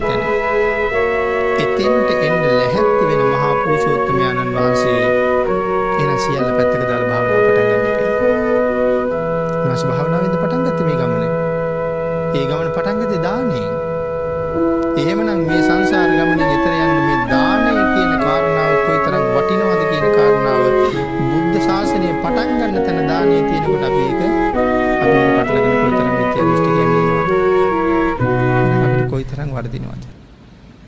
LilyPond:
<<
  \new Staff \with { instrumentName = "trumpet" } { \time 4/4 \tempo 4 = 66 e''2 dis''4 cis''4~ | cis''4 dis''4 cis''4 dis''4~ | dis''2 e''2~ | e''1~ |
e''4 fis''8 gis''8 a''4 gis''8 fis''8 | e''4 dis''2 cis''4~ | cis''2. dis''4 | e''8 dis''8 cis''2 b'4 | }
  \new Staff \with { instrumentName = "flute" } { \time 4/4 b'4 cis''4. b'4. | cis''4. b'8 ais'4 b'4~ | b'1~ | b'1~ |
b'2 cis''4 dis''4 | cis''2 c''4 gis'4~ | gis'4 fis'8 gis'8 ais'8 gis'8 fis'4 | b'2 ais'4 fis'4 | }
  \new Staff \with { instrumentName = "viola" } { \time 4/4 gis'4 fis'2 gis'4 | fis'1 | gis'4 a'8 fis'8 gis'2~ | gis'1~ |
gis'4 fis'4 e'4 dis'4 | gis'4 a'4 gis'8 fis'8 e'4~ | e'8 dis'8 cis'4 fis'8 e'8 dis'8 cis'8 | b4 gis'4 fis'8 e'8 dis'4 | }
  \new Staff \with { instrumentName = "tuba" } { \time 4/4 gis4 ais4 b4 gis4 | ais8 fis8 b4 fis4 b4 | gis4 b4 e2~ | e1 |
e'4 dis'4 cis'4 c'4 | cis'4 fis4 gis4 cis4 | cis'8 b8 ais8 gis8 fis4 b8 ais8 | gis8 fis8 e4 fis4 b,4 | }
>>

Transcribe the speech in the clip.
තැන එතෙන්ට එන්ඩ ලැහැත්ති වෙන මහා පුරුෂෝත්තමයාණන් වහන්සේ එන සියල්ල පැත්තක දාල භාවනාව පටන් ගන්න පෙයි. නාශ භාවනාවද පටන්ගත්ත මේ ගමන. ඒ ගමන පටන්ගත දානයෙන්. එහෙමනම් මේ සංසාර ගමනින් එතරයන්ට මේ දානය කියන කාරණාව කොයි තරම් වටිනවද කියන කාරණාව බුද්ධ ශාසනය පටන්ගන්න තැන දානය තියෙනකොට අපි ඒක අපි ඒක පටලගෙන කොයි තරම් මිත්‍යා දෘෂ්ටික ඇමිණෙනවද. එනම් අපිට කොයි තරම් වර්දිනවද.